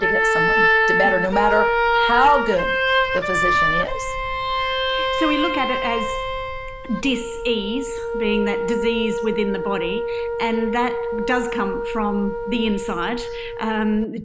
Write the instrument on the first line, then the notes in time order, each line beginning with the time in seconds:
oboe
0.00 A4
1.31 A#4
2.57 C5
3.21 D5
3.86 C5
7.02 A#4